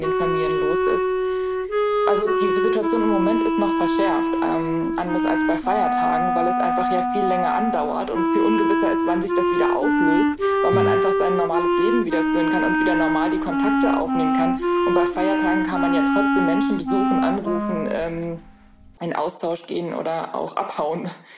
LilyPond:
\new Staff \with { instrumentName = "clarinet" } { \time 4/4 \tempo 4 = 107 fis'2. gis'4 | fis'4 e'2.~ | e'4 dis'4 b2~ | b2~ b8 e'4.~ |
e'8 f'4 d'4 g'4.~ | g'8 f'4 dis'2~ dis'8 | cis'4 c'4 f'4 dis'4 | cis'2 c'4 gis4 | }